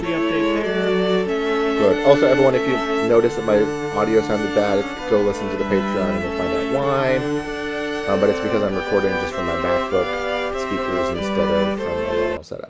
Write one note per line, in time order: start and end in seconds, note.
0.00 0.35 A3
0.00 0.62 E4
0.00 4.95 A4
0.00 0.63 C#5
0.35 0.65 G#3
0.62 1.27 F#3
0.62 1.24 F#4
0.62 1.25 D5
1.24 1.88 A3
1.24 1.86 C#4
1.24 1.90 E5
1.87 2.49 D4
1.87 2.48 D4
1.87 2.52 F#5
2.48 3.10 A3
2.48 3.11 C#4
2.48 3.09 E5
3.09 4.35 D3
3.09 6.23 D4
3.09 5.57 F#5
4.35 4.65 D4
4.65 4.96 C#4
4.97 5.29 B3
4.97 6.20 B4
5.31 5.60 A3
5.58 6.21 G3
5.58 6.81 E5
6.21 6.83 A3
6.21 6.82 C#4
6.21 7.44 A4
6.82 7.44 D3
6.82 7.43 D4
6.82 8.68 F#5
7.43 8.06 D4
7.43 8.66 A4
7.43 9.30 D5
8.06 8.68 C4
8.66 9.31 B3
8.66 12.07 G4
8.66 9.31 G5
9.30 9.90 C4
9.30 9.91 C5
9.30 9.90 E5
9.90 10.52 B3
9.90 10.53 D5
9.90 10.52 F5
10.53 11.14 C4
10.53 11.14 C5
10.53 11.14 E5
11.14 11.78 G3
11.14 11.77 B4
11.14 11.76 D5
11.77 12.37 A3
11.77 12.37 A4
11.77 12.37 C5
12.09 12.37 F4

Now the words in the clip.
the update there. Good. Also, everyone, if you notice that my audio sounded bad, go listen to the Patreon and you'll find out why. Um, but it's because I'm recording just from my MacBook speakers instead of from my normal setup.